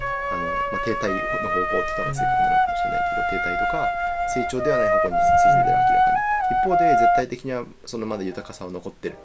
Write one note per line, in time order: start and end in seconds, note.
0.00 1.06 C#5
1.06 2.13 D#5
2.16 2.66 F#5
2.66 4.53 F5
4.55 5.08 D#5
5.10 5.62 F5
5.62 6.15 F#5
6.15 6.40 G#5
6.40 6.67 F#5
6.69 7.22 F5